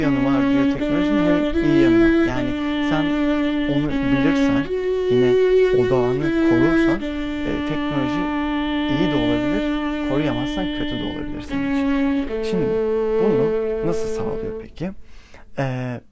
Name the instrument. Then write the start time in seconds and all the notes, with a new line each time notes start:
viola
0.00 C#4
0.79 D4
1.53 E4
2.34 D4
3.89 C#4
4.65 F#4
6.21 E4
6.99 D4
11.49 C#4
12.28 A3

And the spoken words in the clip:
yanı var diyor teknolojinin hem iyi yanı var. Yani sen onu bilirsen yine odağını korursan e, teknoloji iyi de olabilir, koruyamazsan kötü de olabilir senin için. Şimdi bunu nasıl sağlıyor peki? Ee,